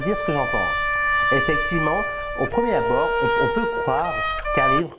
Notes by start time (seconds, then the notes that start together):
0.00 D5
2.51 A#4
4.02 D#5
4.43 D5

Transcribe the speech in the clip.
dire ce que j'en pense. Effectivement, au premier abord, on, peut croire qu'un livre